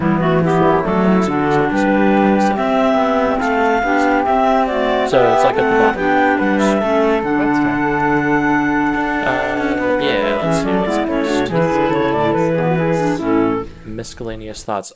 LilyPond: <<
  \new Staff \with { instrumentName = "clarinet" } { \time 4/4 \tempo 4 = 141 e'8 fis'8 g'4 a'2 | b'2 e''2 | f''2 e''4 d''4 | e''4 fis''4 g''4 fis''8 e''8~ |
e''4 fis''2.~ | fis''1 | e''4 d''4 cis''4 b'4 | cis''8 d''8 b'2 a'4 | }
  \new Staff \with { instrumentName = "flute" } { \time 4/4 b4 e'4 d'8 e'8 fis'4 | g'1 | a'4 g'2 fis'4 | g'4 a'4 g'4 b'4 |
a'1~ | a'2. b'4~ | b'8 gis'8 a'8 e'4 fis'8 gis'4 | a'4. gis'16 fis'16 gis'4 e'4 | }
  \new Staff \with { instrumentName = "clarinet" } { \time 4/4 g8 a8 b4 a4 d'4~ | d'2 c'2~ | c'4 d'4 c'4 a4 | b4 c'4 d'2 |
cis'4 d'2.~ | d'1~ | d'8 cis'4 b8 cis'8 d'8 e'4~ | e'4. b8 e'8 d'8 cis'4 | }
  \new Staff \with { instrumentName = "cello" } { \time 4/4 e2 fis4 d4 | g2 c'4 b4 | a4 b4 c'2 | b4 a4 b4 g4 |
a4 d2.~ | d4 d'4. cis'8 b8 a8 | gis8 e8 fis8 gis8 a4 e8 d8 | cis8 a,8 e2 a,4 | }
>>